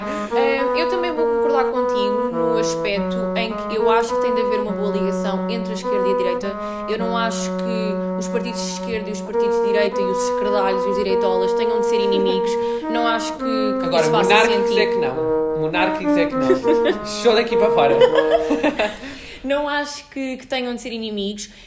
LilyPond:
\new Staff \with { instrumentName = "bassoon" } { \time 4/4 \tempo 4 = 103 gis8 ais8 b4 ais4 b4 | e4 fis4 gis8 ais8 b4 | fis2 b4 gis4 | fis1 |
ais4 b2 ais4~ | ais2 dis'4 c'4 | ais2 dis4 dis'8 d'8 | c'8 ais8 gis4 ais4 dis4 | }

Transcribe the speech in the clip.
Hum, eu também vou concordar contigo no aspecto em que eu acho que tem de haver uma boa ligação entre a esquerda e a direita. Eu não acho que os partidos de esquerda e os partidos de direita e os esquerdalhos e os direitolas tenham de ser inimigos. não acho que, que Agora, isso faça monárquicos sentido. é que não. Monárquicos é que não. Show daqui para fora. Não acho que, que tenham de ser inimigos.